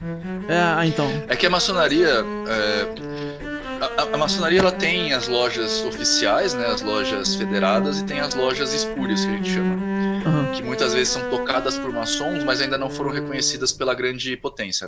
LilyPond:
\new Staff \with { instrumentName = "cello" } { \time 4/4 \tempo 4 = 141 e8 fis8 gis4 a4 ais16 a16 ais8 | b8 a8 gis4 a4 d4 | d'8 c'8 ais8 a8 g8 fis8 g8 a8 | ais4 a4 d'4 b4 |
c'4 g2 c'8 b8 | a4 g4 fis4 g4 | c'4 a4 b4 cis'4 | d'2 d2 | }